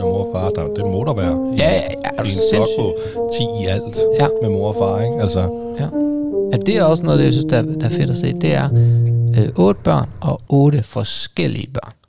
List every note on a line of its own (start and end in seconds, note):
0.00 0.39 A#3
0.41 0.79 G#3
0.79 1.18 A#3
1.20 1.57 C4
1.57 2.35 C#4
2.35 3.14 A3
3.14 3.93 A#3
3.94 4.73 A3
4.73 5.91 A#3
5.92 6.31 D4
6.31 6.70 G3
6.70 7.09 F3
7.10 7.89 D#3
7.89 8.68 F3
8.69 9.48 A#2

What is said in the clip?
og mor og far, der, det må der være i, Ja, ja, en flok på sindssyg? 10 i alt Ja. med mor og far, ikke? Altså, Ja. At det er også noget, det, jeg synes, der, der er fedt at se. Det er øh, otte børn og otte forskellige børn.